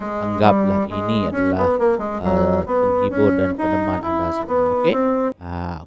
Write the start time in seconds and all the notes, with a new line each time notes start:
0.00 G#3
0.42 G3
0.89 G#3
1.31 C#4
1.57 B3
1.78 A#3
1.98 G#3
2.24 F#3
2.66 B3
3.09 C#4
3.58 D#4
4.02 E4
4.47 B3
4.91 C4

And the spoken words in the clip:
Anggaplah ini adalah uh, penghibur dan peneman anda semua. Okey? Ha,